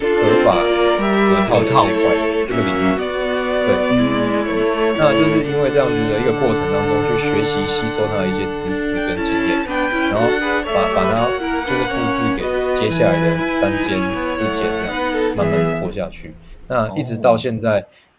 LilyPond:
<<
  \new Staff \with { instrumentName = "violin" } { \time 4/4 \tempo 4 = 121 a'4 d''4 e''4 cis''4~ | cis''4 e''4 d''2~ | d''4 cis''2 fis''4~ | fis''1~ |
fis''2 g''8 a''4 g''8~ | g''8 fis''4 e''4 fis''4.~ | fis''4 dis''4 gis''2~ | gis''4 fis''2 e''4 | }
  \new Staff \with { instrumentName = "violin" } { \time 4/4 f'4 ais'2 a'4~ | a'4 fis'2. | e'2 a'2~ | a'1~ |
a'2.~ a'8 b'8~ | b'8 a'8 b'8 cis''8. b'16 cis''8 ais'8 b'8 | cis''4 b'2. | cis''2 b'8 a'8 gis'4 | }
  \new Staff \with { instrumentName = "viola" } { \time 4/4 d'4 f'4 g'4 e'4~ | e'4 cis'4 b2~ | b4 a4 e'4 d'4~ | d'1~ |
d'2~ d'8 e'4 d'8 | e'8 fis'8 gis'8 a'8 g'8 fis'8 e'8 d'8 | cis'4 fis'4 e'2~ | e'2 dis'4 b4 | }
  \new Staff \with { instrumentName = "cello" } { \time 4/4 d'8 c'8 ais4 g4 a4~ | a4 ais4 b2 | gis4 a4 a,4 d4~ | d1~ |
d4. d'4 cis'4 b8 | cis'8 d'4 a4 ais4.~ | ais4 b4 e4 e'8 dis'8 | cis'8 b8 a4 b4 e4 | }
>>